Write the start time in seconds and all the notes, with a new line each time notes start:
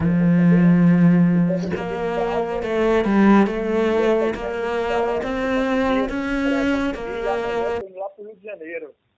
0.00 F3
1.76 A#3
2.62 A3
3.04 G3
3.47 A3
4.34 A#3
5.22 C4
6.09 C#4
6.94 A#3